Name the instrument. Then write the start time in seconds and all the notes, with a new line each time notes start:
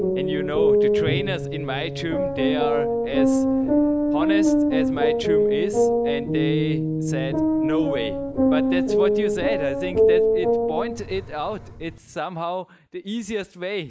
tuba
0.00 F#3
0.53 G#3
1.06 C#3
2.11 C#4
2.37 C4
2.58 A#3
3.14 C4
3.68 D4
4.18 D#4
4.44 D4
4.70 C4
4.98 A#3
5.23 G#3
5.73 A#3
6.25 D#3
7.32 D#4
7.82 C#4
8.36 C4
8.86 G#3
9.41 C#4
9.94 A3
10.43 A#3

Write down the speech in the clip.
And you know, the trainers in my gym, they are as honest as my gym is, and they said, no way. But that's what you said. I think that it points it out. It's somehow the easiest way.